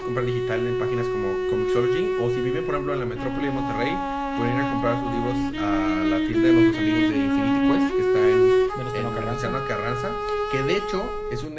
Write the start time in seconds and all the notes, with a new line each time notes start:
0.00 F#4
3.15 C#4
5.52 D#4
6.34 E4
6.73 D#4
7.12 C#4
7.89 F#4
8.69 G#4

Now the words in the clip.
comprar digital en páginas como Comixology. O si viven, por ejemplo, en la metrópoli de Monterrey, pueden ir a comprar sus libros a la tienda de nuestros amigos de Infinity Quest, que está en Venustiano en Carranza. Venustiano Carranza. Que de hecho es un